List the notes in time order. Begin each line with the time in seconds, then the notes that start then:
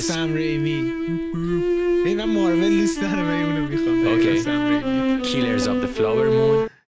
0.01 E4
1.47 F4
2.23 E4
2.95 D4
3.71 E4
4.44 D4
4.81 C4
5.18 B3
5.95 A3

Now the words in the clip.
سم ریمی. من مارول دوست دارم ولی اونو می‌خوام اوکی سم ریمی کیلرز of the flower moon